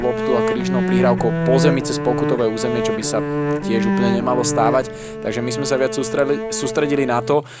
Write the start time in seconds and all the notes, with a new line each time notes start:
0.01 A3
0.58 F#3
1.19 E3
1.79 D3
2.40 A3
3.02 D3
3.61 G3
4.19 D3
4.80 A3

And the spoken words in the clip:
loptu a krížnou prihrávkou po zemi cez pokutové územie, čo by sa tiež úplne nemalo stávať. Takže my sme sa viac sústredili, sústredili na to,